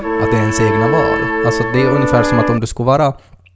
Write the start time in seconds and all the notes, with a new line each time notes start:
0.00 A3 E4 A4 C#5
1.70 B3 D4 D5
2.13 G#4